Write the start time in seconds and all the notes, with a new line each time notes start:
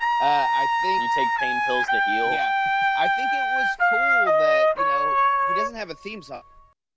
0.00 A#5
1.38 G#5
1.87 G5
3.79 F5
4.26 D#5
4.77 C#5